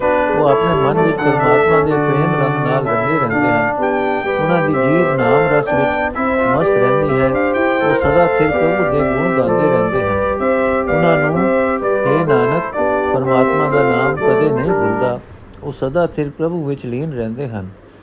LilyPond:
<<
  \new Staff \with { instrumentName = "trumpet" } { \time 4/4 \tempo 4 = 127 b'4 cis''4 d''8 fis''8 e''4 | d''2 e''4 f''4 | g''2 e''4 f''4 | g''4 e''4 d''4 e''8 f''8 |
g''4 f''2 e''4 | d''2 e''4 f''4 | e''4 d''4 c''4 d''4 | e''4 f''4 d''8. c''16 ais'4 | }
  \new Staff \with { instrumentName = "horn" } { \time 4/4 fis'8 gis'8 a'2.~ | a'1 | g'4 b'4 c''2 | d''4 c''4 b'4 c''4~ |
c''2 d''4. c''8~ | c''4 b'4 c''4 d''4 | c''4 b'4 a'4 g'4~ | g'4 f'8 g'8 a'4 g'4 | }
  \new Staff \with { instrumentName = "trombone" } { \time 4/4 d'4 e'4 a8 d'4 cis'8 | fis'2 e'4 d'4~ | d'4 g'2 a'4 | d'4 e'8 f'8 g'2~ |
g'8 a'16 ais'16 a'4 g'2 | a'4 g'2.~ | g'4. f'8 e'4 d'4 | c'2 a4 d'4 | }
  \new Staff \with { instrumentName = "tuba" } { \time 4/4 b4 a8 g8 fis8 d8 a4 | d2 cis'4 d'4 | b4 g4 c'8 b8 a4 | b4 c'4 g4 c'8 d'8 |
e'4 a4 b4 c'4 | f4 g4 c'4 b4 | c'4 g4 a4 b4 | c'8 ais8 a4 fis4 g4 | }
>>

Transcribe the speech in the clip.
ਉਹ ਆਪਣੇ ਮਨ ਵਿੱਚ ਪਰਮਾਤਮਾ ਦੇ ਪ੍ਰੇਮ ਰੰਗ ਨਾਲ ਰੰਗੇ ਰਹਿੰਦੇ ਹਨ। ਉਹਨਾਂ ਦੀ ਜੀਵ ਨਾਮ ਰਸ ਵਿੱਚ ਮਸਤ ਰਹਿੰਦੀ ਹੈ। ਉਹ ਸਦਾ ਥਿਰ ਪ੍ਰਭੂ ਦੇ ਗੁਣ ਗਾਉਂਦੇ ਰਹਿੰਦੇ ਹਨ। ਉਹਨਾਂ ਨੂੰ हे ਨਾਨਕ, ਪਰਮਾਤਮਾ ਦਾ ਨਾਮ ਕਦੇ ਨਹੀਂ ਭੁੱਲਦਾ। ਉਹ ਸਦਾ ਥਿਰ ਪ੍ਰਭੂ ਵਿੱਚ ਲੀਨ ਰਹਿੰਦੇ ਹਨ।